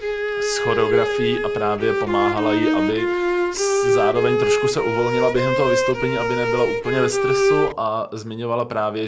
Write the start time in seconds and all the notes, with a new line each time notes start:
0.00 G#4
1.80 G4
2.07 F4
2.36 D#4
2.95 F4
3.57 G4
4.14 G#4
4.77 A#4
5.35 C5
5.93 A#4
6.84 G#4
7.11 G4